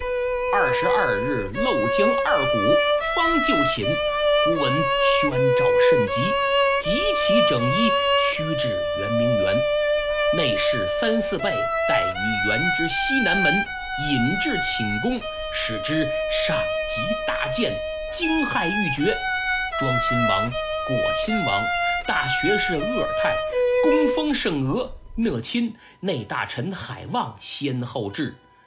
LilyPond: \new Staff \with { instrumentName = "violin" } { \time 4/4 \tempo 4 = 79 b'2 cis''4 d''4 | e''4 d''4 cis''4 b'4 | cis''4 d''4 cis''4 d''4~ | d''2. e''4 |
fis''4 g''4 fis''2 | dis''1 | gis''4 fis''4 e''4 dis''4 | f''4 fis''4 dis''4 b'4 | }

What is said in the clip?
二十二日漏江二鼓方就寝，忽闻宣召甚急，急起整衣，驱至圆明园。内侍三四辈待于园之西南门，引至寝宫，使之上级大见，惊骇欲绝。庄亲王。果亲王、大学士鄂尔泰、恭封圣额、讷亲、内大臣海望先后至，